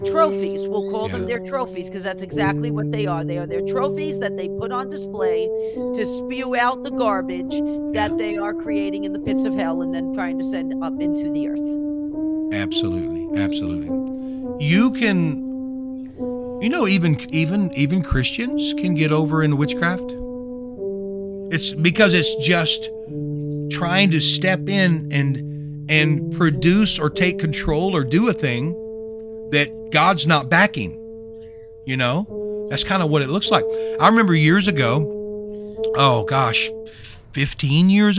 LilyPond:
\new Staff \with { instrumentName = "tuba" } { \time 4/4 \tempo 4 = 52 g4 fis4 d4 g4~ | g8 a8 b4 c'8 d'8 e'8 d'8 | c'4. d'4 dis'8 e'8 d'8 | c'8 b16 c'4~ c'16 b4 cis'4 |
d'4 b4 g4 a4 | d2~ d8 e8 fis8 g8 | a1 | gis4 a4 gis4 a4 | }